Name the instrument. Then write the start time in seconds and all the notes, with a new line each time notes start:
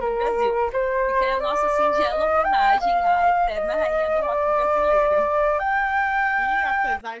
flute
0.00 A#4
0.72 C5
1.40 D5
2.09 D#5
2.44 G5
2.80 F5
3.53 D#5
4.21 D5
5.58 G5